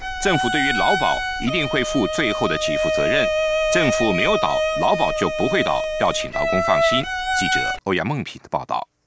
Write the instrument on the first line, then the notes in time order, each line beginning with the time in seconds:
violin
0.00 F#5
1.47 D#5
6.33 E5
7.03 F#5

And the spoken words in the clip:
政府对于劳保一定会负最后的给付责任，政府没有倒，劳保就不会倒，要请劳工放心。记者欧阳梦平的报道。